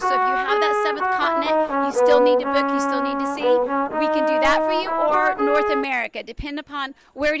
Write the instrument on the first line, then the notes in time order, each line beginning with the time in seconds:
trombone
0.01 F#4
0.47 G#4
0.99 F#4
1.22 E4
1.45 D#4
1.69 C#4
1.94 B3
2.42 C#4
3.42 B3
3.66 C#4
3.91 D#4
4.85 E4
5.12 F#4
5.38 G#4